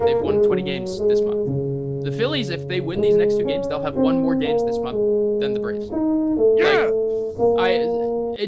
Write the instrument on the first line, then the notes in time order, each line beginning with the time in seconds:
tuba
0.00 A#3
0.26 G#3
0.49 F#3
0.98 G#3
1.46 C#3
2.96 G#3
3.44 C#4
3.95 C4
4.44 A#3
4.90 G#3
5.92 D#4
6.36 A3
7.38 A#3